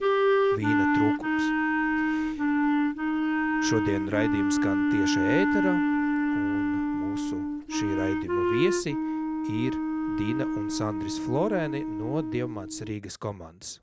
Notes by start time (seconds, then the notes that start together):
0.00 G4
0.59 D4
1.20 D#4
2.35 D4
2.94 D#4
4.10 D4
7.68 D#4
8.25 F4
8.83 D#4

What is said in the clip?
vīna trūkums. Šodien raidījums skan tieši ēterā, un mūsu šī raidījuma viesi ir Dina un Sandris Florēni no Dievmāts Rīgas komandas.